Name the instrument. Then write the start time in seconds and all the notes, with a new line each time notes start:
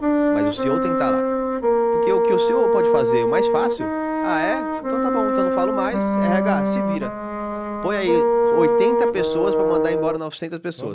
bassoon
0.00 D4
0.56 C4
1.61 A#3
3.78 D#4
4.83 C4
5.91 G3
6.99 G#3
8.05 A#3
9.14 D#3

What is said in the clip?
mas o CEO tem que estar lá. Porque o que o CEO pode fazer, o mais fácil, ah, é? Então tá bom, então não falo mais, RH, se vira. Põe aí 80 pessoas para mandar embora 900 pessoas.